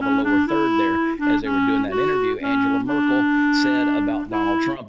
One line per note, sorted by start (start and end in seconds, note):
0.00 0.23 C#4
0.23 0.46 D4
0.46 1.18 E4
1.18 1.41 D4
1.42 1.88 C#4
1.88 2.35 F#4
2.40 2.84 C#4
2.84 4.27 D4
4.29 4.76 E4